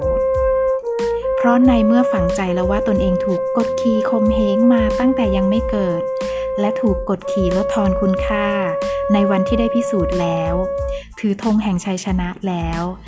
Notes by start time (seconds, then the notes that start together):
0.00 C5
0.83 A#4
1.21 C5
1.60 C#5
2.45 C5
7.21 C#5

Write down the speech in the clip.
ดเพราะในเมื่อฝังใจแล้วว่าตนเองถูกกดขี่ข่มเหงมาตั้งแต่ยังไม่เกิดและถูกกดขี่ลดทอนคุณค่าในวันที่ได้พิสูจน์แล้วถือธงแห่งชัยชนะแล้ว